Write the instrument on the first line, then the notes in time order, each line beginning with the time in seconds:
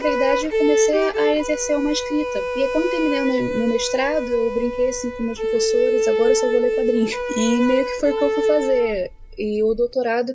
violin
0.00 B4
0.50 A4
0.92 G4
1.13 A4
1.38 B4
5.36 A4
7.11 B4
8.04 A4